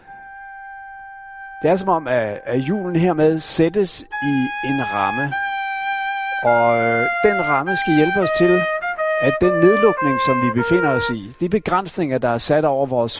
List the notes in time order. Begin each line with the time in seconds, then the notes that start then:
0.00 G5
4.10 G#5
5.30 G5
6.46 F5
7.65 G5
8.21 D#5
8.81 F5
8.97 D#5
9.41 D5
9.97 C5
10.57 A#4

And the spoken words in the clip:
Det er som om, at, at julen hermed sættes i en ramme, og øh, den ramme skal hjælpe os til at den nedlukning, som vi befinder os i, de begrænsninger, der er sat over vores